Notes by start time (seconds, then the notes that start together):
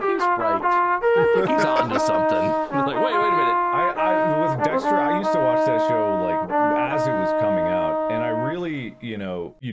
0.00 G4
0.19 F4
0.39 E4
0.62 F4
1.01 A#4
1.47 D#4
1.89 C4
1.96 D#4
2.70 C#4
2.94 D#4
3.11 F4
3.95 D#4
4.58 D4
4.71 C4
4.82 D4
5.22 D#4
6.49 D4
6.90 D#4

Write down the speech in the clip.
he's right. I think he's onto something. like, wait, wait a minute. I, I with Dexter, I used to watch that show like as it was coming out, and I really, you know, you